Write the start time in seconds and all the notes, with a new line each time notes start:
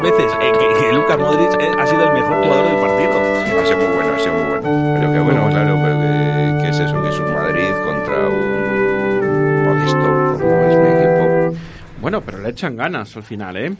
0.00 A3 E4 A4 C#5
1.15 F#3 D4 D5
2.31 G3 B4 E5
3.44 A3 C#4 A4
4.61 D3 D4 F#5
6.94 F#3 D5
8.07 G3 B4
8.66 G4
9.21 D3 A4
9.83 C4 F#4
10.37 E3 B3 E4 G4